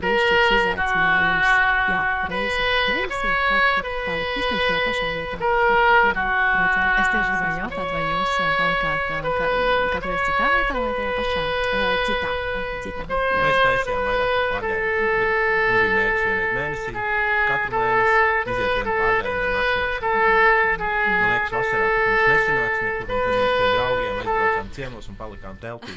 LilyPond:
\new Staff \with { instrumentName = "oboe" } { \time 4/4 \tempo 4 = 78 ais'4 fis'2 b'4 | cis''4 b'2 ais'4 | fis'2 cis''2 | b'4 cis''4 b'2~ |
b'4 c''4 b'4 a'4~ | a'2 gis'4 a'4 | b'8 a'8 b'4 a'4 gis'4 | a'2 b'4. a'8 | }